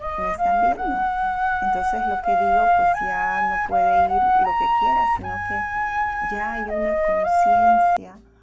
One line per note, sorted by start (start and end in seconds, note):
0.00 0.37 D#5
0.37 0.74 F5
0.76 2.23 F#5
2.23 2.93 F5
2.93 3.67 G#5
3.70 4.07 F5
4.08 4.44 F#5
4.44 5.18 A#5
5.23 6.68 G#5
6.68 7.24 D#5
7.24 7.97 F5